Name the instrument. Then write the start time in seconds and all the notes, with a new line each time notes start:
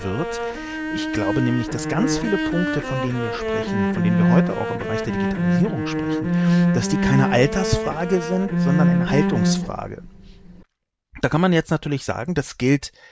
cello
0.00 A#3
0.54 D#4
1.71 D#3
2.24 D#4
2.52 D4
2.82 C4
3.10 A#3
3.38 A3
3.66 G3
3.96 F3
4.50 A#3
4.82 A3
5.07 G3
5.36 F3
5.67 D#3
6.23 F3
6.80 G3
7.35 A3
7.92 A#3
8.50 F3
9.07 G3
9.33 F3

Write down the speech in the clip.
wird. Ich glaube nämlich, dass ganz viele Punkte, von denen wir sprechen, von denen wir heute auch im Bereich der Digitalisierung sprechen, dass die keine Altersfrage sind, sondern eine Haltungsfrage. Da kann man jetzt natürlich sagen, das gilt